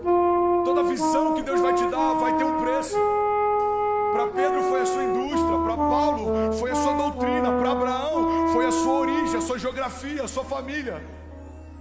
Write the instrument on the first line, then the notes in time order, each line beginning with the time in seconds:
saxophone
0.00 F4
0.95 D#4
1.47 F4
1.92 D#4
2.89 G#4
4.30 F#4
5.27 E4
5.73 D4
6.19 A3
6.66 D4
7.13 B3
8.09 E4